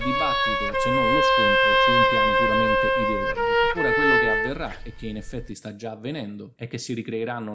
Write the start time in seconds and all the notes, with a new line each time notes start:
0.00 C#5
0.72 C5
3.36 A#4
3.76 A4